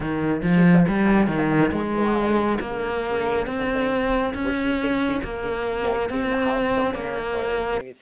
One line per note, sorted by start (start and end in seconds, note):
0.00 0.41 D#3
0.42 0.85 F3
0.87 1.27 G3
1.27 1.70 D#3
1.72 2.58 G#3
2.60 3.46 A#3
3.46 4.33 C4
4.34 5.21 C#4
5.24 6.09 A#3
6.09 6.94 C4
6.94 7.81 A#3